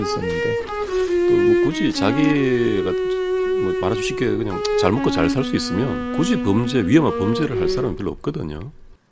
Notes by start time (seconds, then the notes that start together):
0.00 G#4
0.21 A#4
0.67 G#4
0.87 F#4
1.07 F4
1.70 D#4
1.94 C#4
2.35 F#4
4.50 G#4
4.93 C#4
5.36 B3
7.06 A#3
7.51 F#3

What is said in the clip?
있었는데 또뭐 굳이 자기가 뭐 말하자면 쉽게 그냥 잘 먹고 잘살수 있으면 굳이 범죄 위험한 범죄를 할 사람은 별로 없거든요.